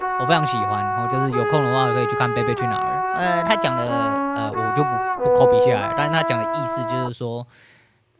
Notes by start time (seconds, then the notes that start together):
0.00 F#4
1.32 G#4
2.57 F#4
3.22 E4
3.88 C#4
4.53 F#4
5.17 B3
5.79 E4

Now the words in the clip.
我非常喜欢，然后就是有空的话可以去看贝贝去哪儿。呃，他讲的呃，我就不不 copy 下来，但是他讲的意思就是说，